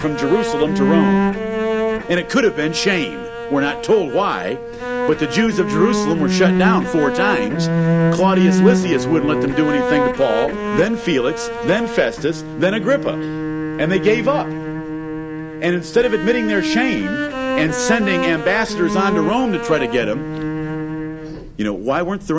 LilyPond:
\new Staff \with { instrumentName = "cello" } { \time 4/4 \tempo 4 = 90 ais4 g4 a4 ais4~ | ais2.~ ais16 b8 ais16~ | ais16 gis4 fis4 b4 e8.~ | e16 fis4 b,4 b4 ais8 gis16~ |
gis16 ais2 dis4.~ dis16~ | dis1 | dis'4. d'8 c'8 b8 c'8 ais8 | gis4 ais4 dis2 | }